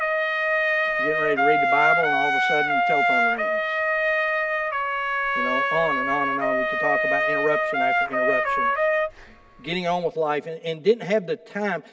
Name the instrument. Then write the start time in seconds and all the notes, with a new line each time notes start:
trumpet
0.00 D#5
1.36 F5
2.03 F#5
2.68 F5
3.37 D#5
4.71 C#5
6.40 D#5
7.73 F5
8.12 D#5
8.44 C#5
8.75 D#5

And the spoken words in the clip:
You're getting ready to read the Bible, and all of a sudden, the telephone rings. You know, on and on and on. We could talk about interruption after interruptions. Getting on with life and, and didn't have the time.